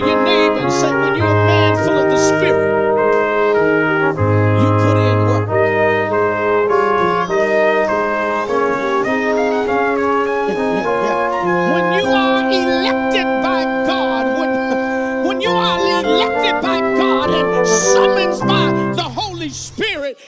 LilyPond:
<<
  \new Staff \with { instrumentName = "trumpet" } { \time 4/4 \tempo 4 = 101 gis'4. ais'8 c''4 ais'4~ | ais'4 c''4 ais'4 gis'4~ | gis'4~ gis'16 dis''4 c''4 cis''8.~ | cis''16 dis''4 c''4 cis''4 dis''8 f''16 |
fis''16 f''8 cis''8 gis''4.~ gis''16 ais''16 gis''8.~ | gis''16 g''2.~ g''8.~ | g''2 a''4 f''4 | e''4 d''2 c''4 | }
  \new Staff \with { instrumentName = "horn" } { \time 4/4 dis'4 f'8 g'8 gis'4 g'4 | ais'4. gis'4 g'8 dis'4~ | dis'4~ dis'16 ais'4 gis'4.~ gis'16~ | gis'16 ais'4 gis'4. g'8 gis'8.~ |
gis'2~ gis'16 cis''4 c''8.~ | c''1~ | c''1 | g'4 a'4 g'8 f'8 e'4 | }
  \new Staff \with { instrumentName = "trombone" } { \time 4/4 c'4 cis'4 dis'2~ | dis'2~ dis'8. cis'16 c'4~ | c'4~ c'16 dis'2 f'8.~ | f'16 dis'2 cis'4 dis'8.~ |
dis'16 cis'4. dis'8 f'4.~ f'16~ | f'16 e'2.~ e'8.~ | e'2 f'4 c'8 d'8 | e'8 c'4 b16 a16 b4 g4 | }
  \new Staff \with { instrumentName = "tuba" } { \time 4/4 gis4 cis4 gis,4 dis4 | g4 gis4 dis4 gis,4~ | gis,4~ gis,16 g4 gis4 g8 f16~ | f16 g4 gis4 ais4 c'8.~ |
c'16 cis'4. c'8 ais4 f8.~ | f16 c'2.~ c'8.~ | c'2 f8 g8 a8 ais8 | c'4 f4 g4 c4 | }
>>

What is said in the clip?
your neighbor and say, when you're a man full of the Spirit, you put in work. Yeah, yeah, yeah. When you are elected by God, when when you are elected by God and summoned by the Holy Spirit,